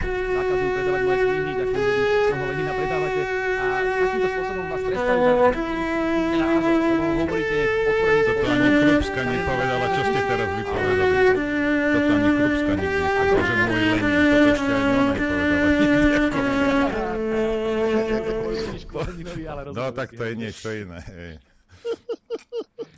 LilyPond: \new Staff \with { instrumentName = "cello" } { \time 4/4 \tempo 4 = 103 fis'2. gis'4 | fis'1~ | fis'8 b4 e'2~ e'8~ | e'8 a'2 d'4 g'8~ |
g'2~ g'8 fis'4 d'8~ | d'2 g'4 f'8 dis'8 | d'4 cis'4 d'2 | cis'4 a2. | }